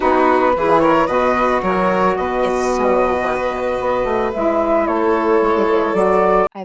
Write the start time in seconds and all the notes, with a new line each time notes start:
0.00 B3 D#4 F#4 B4
0.56 E3 E4 G#4
0.79 A#4 C#5
1.06 B2 F#4 B4 D#5
1.62 F#3 A#4 C#5
2.16 B2 B4 D#5
3.80 B3
4.04 A3
4.33 G#3 E4 E5
4.87 A3 A4 C#5
5.41 G#3
5.93 F#3 F#4 D5